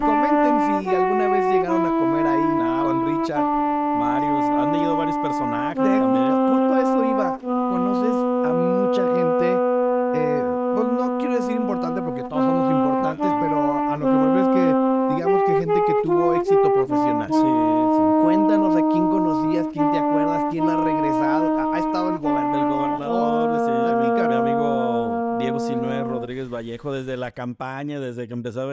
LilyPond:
\new Staff \with { instrumentName = "saxophone" } { \time 4/4 \tempo 4 = 73 d'4 fis'4 e'2 | d'2. c'4~ | c'4 b2.~ | b2. c'4 |
d'4 c'4. g'8 gis'8 f'8 | g'8 d'8 dis'2. | d'4 dis'2 d'4 | ais1 | }